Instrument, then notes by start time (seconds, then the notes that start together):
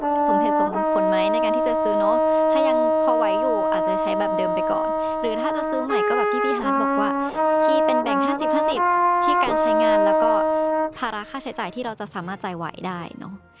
trombone
0.00 D4
0.73 D#4
5.88 G#4
6.62 C#4
7.33 D#4
8.05 C#4
8.39 D#4
8.75 F4
9.49 D#4